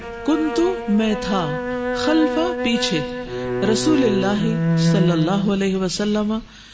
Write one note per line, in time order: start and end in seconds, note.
0.00 1.09 A#3
1.09 3.26 B3
3.26 4.35 B2
4.38 5.47 E3